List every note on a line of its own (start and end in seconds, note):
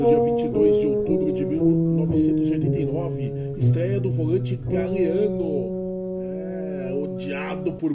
0.00 0.52 A#3
0.53 1.05 G#3
1.07 1.57 F#3
1.57 2.08 E3
2.09 2.61 D#3
2.61 3.61 C#3
3.61 4.64 B2
4.69 7.79 F#3